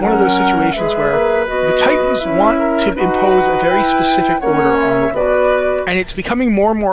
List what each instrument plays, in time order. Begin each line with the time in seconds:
0.00 bassoon F#3, clarinet C#4, oboe A#4, flute F#5
0.72 bassoon G#3, clarinet G#4, oboe B4, flute E5
1.10 bassoon A#3
1.46 bassoon B3, clarinet F#4, flute D#5
2.19 bassoon C#4, clarinet E4, flute E5
2.59 oboe A#4
2.95 bassoon D#4, clarinet F#4, oboe B4, flute F#5
3.66 bassoon E4, clarinet E4, flute G5
4.39 bassoon A#3, clarinet C#4, oboe C#5, flute F#5
4.80 flute E5
5.11 bassoon B3, clarinet F#4, oboe B4, flute D5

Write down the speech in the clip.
one of those situations where the Titans want to impose a very specific order on the world, and it's becoming more and more